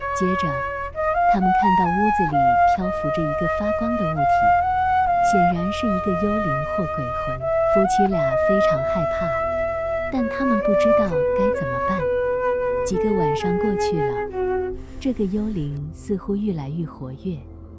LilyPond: \new Staff \with { instrumentName = "flute" } { \time 4/4 \tempo 4 = 130 cis''2 dis''8 f''8 fis''8 ais''8 | gis''4 f''4 dis''2~ | dis''4 f''4 fis''4 f''4 | dis''1 |
e''4 fis''8 e''8 dis''4 e''4~ | e''2 cis''4 d''4 | b'4 cis''4 b'2 | a'4 gis'2 fis'4 | }